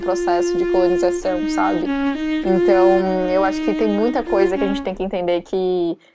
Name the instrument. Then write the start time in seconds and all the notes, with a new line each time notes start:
viola
0.00 F4
1.24 D#4
1.85 C#4
2.14 D#4
2.43 F4
3.04 D#4
4.26 F4
4.54 C#4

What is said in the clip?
processo de colonização, sabe? Então, eu acho que tem muita coisa que a gente tem que entender que,